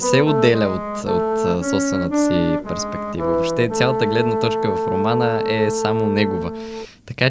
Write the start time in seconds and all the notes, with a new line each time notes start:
0.00 B3
0.24 A3
0.51 G#3
1.05 A3
1.59 C#4
2.09 D4
2.64 G#3
3.17 E3
3.68 A3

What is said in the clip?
се отделя от, от собствената си перспектива. Въобще цялата гледна точка в романа е само негова. Така